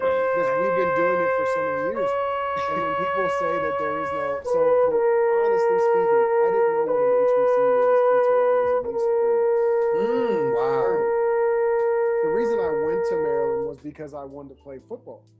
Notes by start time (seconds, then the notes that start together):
0.00 C5
1.94 C#5
4.44 B4
4.91 A#4
6.87 B4
8.84 A#4